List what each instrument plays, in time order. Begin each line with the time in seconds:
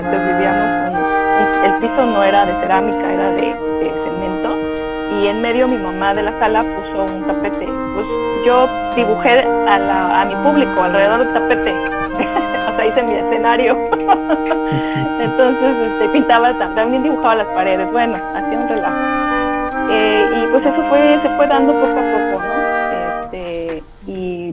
0.00 bassoon F3, clarinet D4, oboe G#4, flute F5
0.90 bassoon D#3, clarinet D#4, oboe G4, flute G5
1.79 bassoon G#3, oboe C5, flute F5
2.66 bassoon A#3, clarinet D4, oboe A#4
3.57 bassoon D#3, clarinet D#4, flute G5
6.29 bassoon D#4
7.18 bassoon D4
7.64 bassoon C4, oboe C5
8.07 bassoon A#3
8.51 bassoon G#3, flute F5
8.96 bassoon F3
9.40 bassoon A#3, clarinet D4, oboe A#4
9.86 bassoon G#3
10.29 bassoon G3, clarinet D#4, flute G5
10.77 bassoon F3
11.19 bassoon D#3
11.67 oboe C5
11.91 oboe D5
12.09 bassoon G#3, oboe C5, flute F5
12.99 bassoon A#3, clarinet D4, oboe A#4
13.86 bassoon D#3, clarinet D#4, flute G5
17.03 bassoon D#4
17.46 flute F5
17.94 flute G5
18.40 bassoon D4
18.81 bassoon C4, clarinet D4, oboe D5
19.27 bassoon B3
19.69 bassoon C4, clarinet D#4, oboe G4
20.16 bassoon A#3
20.60 bassoon G#3, oboe C5, flute F5
21.49 bassoon A#3, clarinet D4, oboe A#4
21.94 oboe G#4
22.37 bassoon D#3, oboe G4, flute D#5
22.44 clarinet A#3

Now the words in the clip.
antes vivíamos un, el piso no era de cerámica era de cemento y en medio mi mamá de la sala puso un tapete. Pues yo dibujé a, la, a mi público alrededor del tapete. o sea, hice mi escenario. Entonces, este, pintaba, también dibujaba las paredes. Bueno, hacía un relajo. Eh, y pues eso fue, se fue dando poco a poco, ¿no? Este, y